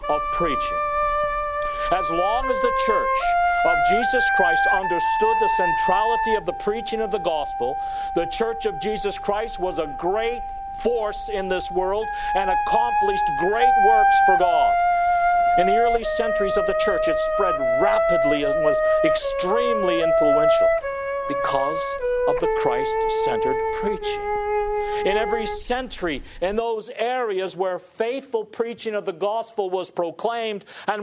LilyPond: \new Staff \with { instrumentName = "flute" } { \time 4/4 \tempo 4 = 75 d''2. c''4 | f''4 g''4 a''2 | g''1~ | g''2. gis''4~ |
gis''4 g''4 f''2 | dis''2 e''4 dis''4 | cis''4 e''4 cis''4. b'8 | a'2 gis'2 | }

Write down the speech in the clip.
of preaching. As long as the church of Jesus Christ understood the centrality of the preaching of the gospel, the church of Jesus Christ was a great force in this world and accomplished great works for God. In the early centuries of the church, it spread rapidly and was extremely influential because of the Christ centered preaching in every century, in those areas where faithful preaching of the gospel was proclaimed and